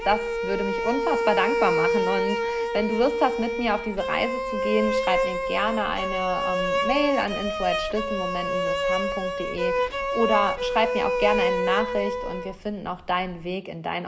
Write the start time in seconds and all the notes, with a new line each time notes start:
0.00 A#4
3.97 C5
5.95 C#5
7.27 D#5
7.94 C#5
9.57 B4
9.91 C#5
10.57 B4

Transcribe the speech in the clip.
Das würde mich unfassbar dankbar machen. Und wenn du Lust hast, mit mir auf diese Reise zu gehen, schreib mir gerne eine ähm, Mail an info@schlüsselmoment-ham.de oder schreib mir auch gerne eine Nachricht und wir finden auch deinen Weg in dein